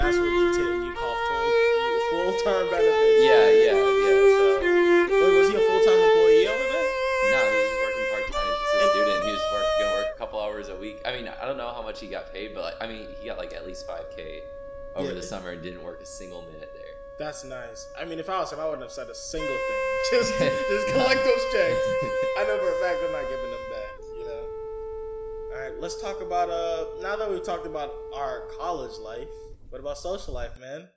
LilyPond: \new Staff \with { instrumentName = "violin" } { \time 4/4 \tempo 4 = 65 f'4 ais'2 a'4 | g'4 f'8 g'8 a'4 c''4~ | c''4 d''4 dis''4 cis''4~ | cis''1~ |
cis''1~ | cis''4 c''2.~ | c''2 a'2~ | a'1 | }